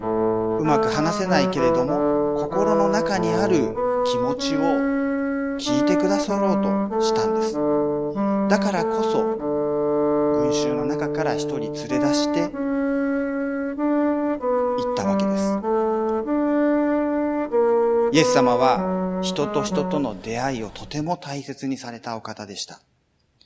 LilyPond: \new Staff \with { instrumentName = "bassoon" } { \time 4/4 \tempo 4 = 96 a,4 a8 gis8 fis8 e8 d4 | e4 a,4 b4 cis'4~ | cis'4 d'4 g4 a4 | d4 g4 a4 d4~ |
d2. d'4 | cis'2 d'4 b4 | g4 a4 d'2 | ais4 b4 fis4 gis8 fis8 | }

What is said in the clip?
うまく話せないけれども、心の中にある気持ちを聞いてくださろうとしたんです。だからこそ、群衆の中から一人連れ出して行ったわけです。イエス様は人と人との出会いをとても大切にされたお方でした。